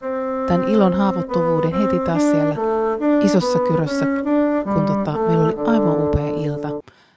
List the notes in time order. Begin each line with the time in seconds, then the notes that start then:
0.01 C4
1.27 B3
1.70 C4
2.13 D4
2.55 A3
2.99 D4
3.39 B3
3.85 C#4
4.24 D4
4.64 G3
5.12 A3
5.55 D3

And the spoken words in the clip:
tämän ilon haavoittuvuuden heti taas siellä isossa kyrössä, kun tota, meillä oli aivan upea ilta.